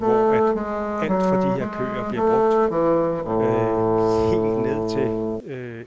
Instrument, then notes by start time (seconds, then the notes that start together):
bassoon
0.00 A3
0.54 G#3
1.07 F#3
1.59 G#3
2.15 A3
2.69 E3
3.24 A2